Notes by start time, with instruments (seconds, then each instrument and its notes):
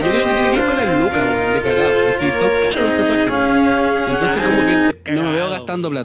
0.00 double bass C4, cello G4, violin C5, clarinet D#5
0.54 double bass D4, cello F4, clarinet F5
0.82 double bass C4
1.11 double bass D4, violin A#4
1.37 double bass D#4
1.62 double bass F4, violin A4, clarinet C5
2.18 double bass A#3, violin A#4, clarinet C#5
2.73 double bass C4, cello D#4, violin G#4, clarinet D#5
3.27 double bass C#4, cello C#4, clarinet F5
4.11 clarinet F#5
4.37 double bass C4, cello D#4, clarinet G#5